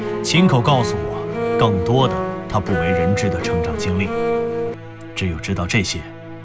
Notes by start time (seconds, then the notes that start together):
0.00 G#3
0.33 F#3
0.67 G#3
1.33 A#3
2.00 F#3
2.71 B3
3.42 A#3
3.73 G#3
4.05 A#3